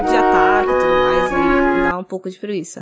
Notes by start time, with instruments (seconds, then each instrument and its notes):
0.00 bassoon D#4, clarinet F#4, oboe A#4, flute F#5
0.65 bassoon B3, oboe D#5, flute G#5
1.29 bassoon C#4, clarinet F4, oboe C#5
1.63 oboe G#4